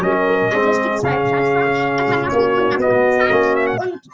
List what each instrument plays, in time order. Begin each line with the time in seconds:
0.00 tuba F#3, trombone C#4, horn A#4, trumpet D#5
0.51 tuba G#3, trombone C4, horn G#4
1.02 tuba C#3, trombone C#4, trumpet F5
2.27 tuba A#3, horn F#4, trumpet C#5
2.77 tuba B3, trombone B3, trumpet D#5
3.29 tuba A#3, trombone C#4
3.55 trumpet E5
3.66 trumpet F#5